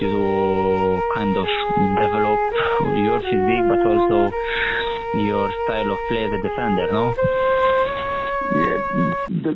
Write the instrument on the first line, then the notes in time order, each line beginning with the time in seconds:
flute
0.00 A#4
1.43 G#4
2.51 A#4
2.84 G#4
3.22 F#4
3.56 F4
4.31 A#4
6.43 G#4
6.79 A#4
7.16 C5
7.85 C#5